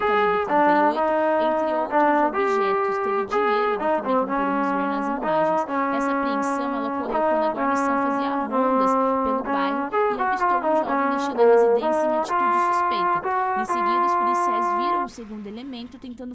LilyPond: \new Staff \with { instrumentName = "trombone" } { \time 4/4 \tempo 4 = 127 gis'4 d'4 dis'2 | d'4 g'2 gis'4 | dis'8 c'8 cis'2 dis'4 | cis'2. dis'4 |
cis'2 c'2 | cis'4 gis'8 fis'8 f'8 dis'8 cis'4 | ais4 dis'4 f'2 | fis'4 f'2. | }